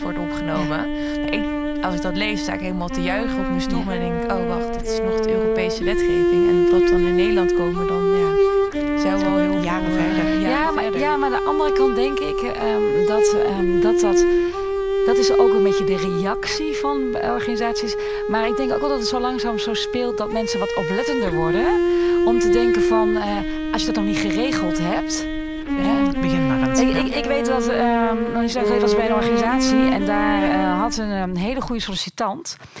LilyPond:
\new Staff \with { instrumentName = "viola" } { \time 4/4 \tempo 4 = 62 d'2. c'4 | ais4 a4 f'2 | g'4 d'4 dis'4 g'4~ | g'4 gis'4 f'4 g'4~ |
g'4 gis'2.~ | gis'4 ais'4 f'2 | dis'2~ dis'8 cis'8 c'4 | ais4. gis8 ais8 c'8 d'4 | }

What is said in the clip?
wordt opgenomen. Ik als ik dat lees, sta ik helemaal te juichen op mijn stoel. En denk oh wacht, dat is nog de Europese wetgeving. En wat dan in Nederland komen, dan ja, Zijn wel heel jaren veel, verder. Uh, ja, maar, verder. ja, maar de andere kant denk ik um, dat, um, dat dat. Dat is ook een beetje de reactie van organisaties. Maar ik denk ook wel dat het zo langzaam zo speelt dat mensen wat oplettender worden. Om te denken van, uh, als je dat nog niet geregeld hebt, Begin, begin maar eens. Ik, ik, ik weet dat, um, nog geleden was bij een organisatie en daar uh, had een, een, hele goede sollicitant